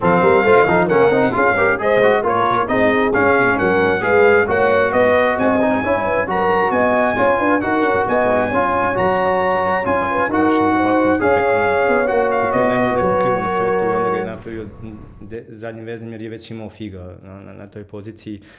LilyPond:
<<
  \new Staff \with { instrumentName = "trumpet" } { \time 4/4 \tempo 4 = 134 f''2 fis''4 f''4 | dis''4 cis''4 dis''4 f''4 | fis''4 f''4 fis''4 dis''4 | gis''2 ais''4 gis''4~ |
gis''4 fis''4 gis''2 | ais''2 gis''4 fis''4~ | fis''4 f''2 fis''8 f''8 | dis''4 cis''2. | }
  \new Staff \with { instrumentName = "horn" } { \time 4/4 a'8 ais'8 c''8 a'8 ais'4 gis'8 ais'8 | c''4 ais'4 gis'2 | ais'4 b'4 cis''4 b'4 | dis''4 cis''8 b'8 ais'4 dis''4 |
cis''8 b'8 ais'4 dis''4 cis''4~ | cis''2~ cis''8 b'8 ais'4 | c''4 cis''2.~ | cis''8 b'4. ais'2 | }
  \new Staff \with { instrumentName = "trombone" } { \time 4/4 c'4 f'8 dis'8 cis'8 dis'8 f'8 g'8 | gis'8 fis'8 f'4 dis'4 cis'4~ | cis'4 gis'4 fis'2~ | fis'8 dis'8 e'4 fis'2 |
f'4 fis'2 f'4 | fis'2 f'4 fis'4~ | fis'4 gis'2 fis'4~ | fis'1 | }
  \new Staff \with { instrumentName = "tuba" } { \time 4/4 f8 g8 a8 f8 ais8 c'8 cis'4 | gis4 ais4 c'4 cis'4 | fis4 gis4 ais4 b4 | c'4 cis'4 fis4 b4 |
cis'8 d'8 dis'8 cis'8 b4 cis'4 | fis2 cis'4 dis'4~ | dis'4 cis'4. b8 ais4 | b4 fis2. | }
>>